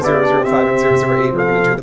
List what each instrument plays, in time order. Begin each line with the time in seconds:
0.00 tuba B3, trombone E4, horn G4, trumpet D5
0.23 trombone D4
0.43 trombone C4, tuba C4, trumpet E5
0.89 tuba C3
1.31 tuba F3, horn A4, trumpet F5